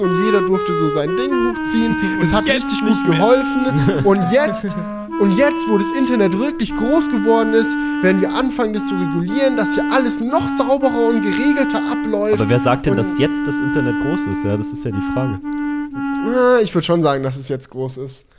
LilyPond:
\new Staff \with { instrumentName = "clarinet" } { \time 4/4 \tempo 4 = 117 fis'4 gis'4 fis'8 f'8 dis'4~ | dis'4 cis'2. | b8 a8 gis4 e'2~ | e'4 d'2.~ |
d'4 cis'4 d'2 | cis'4 d'2. | cis'4 d'2.~ | d'4 cis'4 d'4 cis'4 | }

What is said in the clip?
und jeder durfte so sein Ding hochziehen. Das hat richtig gut mehr. geholfen. Und jetzt, und jetzt, wo das Internet wirklich groß geworden ist, werden wir anfangen, das zu regulieren, dass hier alles noch sauberer und geregelter abläuft. Aber wer sagt denn, dass jetzt das Internet groß ist? Ja, das ist ja die Frage. Ich würde schon sagen, dass es jetzt groß ist.